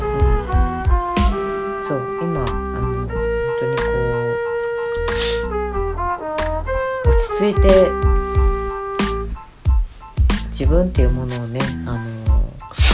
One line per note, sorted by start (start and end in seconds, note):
0.00 0.44 G#4
0.47 0.89 F#4
0.89 1.31 F4
1.31 3.07 G4
3.09 5.50 A#4
5.50 5.72 G#4
5.72 5.94 G4
5.96 6.18 F4
6.19 6.63 D#4
6.66 7.04 C5
7.04 7.26 A#4
7.28 7.50 G#4
7.52 9.28 G4